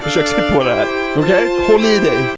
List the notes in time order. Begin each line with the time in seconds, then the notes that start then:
0.00 D4 A4 D5 F5
0.60 E4 G4 C5 G5
1.19 F4 A5
1.77 E4 G4 G5